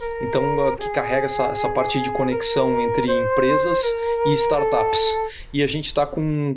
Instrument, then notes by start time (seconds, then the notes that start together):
flute
0.00 A#4
0.79 G#4
2.30 A#4
3.07 C5
3.82 A#4
4.56 A4